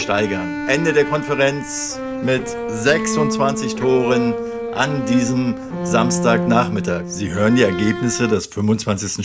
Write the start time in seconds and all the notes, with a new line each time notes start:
0.00 D4
1.90 C4
2.39 A#3
2.87 A3
3.83 A#3
4.77 C4
5.71 F3
7.39 F4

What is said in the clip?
steigern. Ende der Konferenz mit 26 Toren an diesem Samstagnachmittag. Sie hören die Ergebnisse des 25.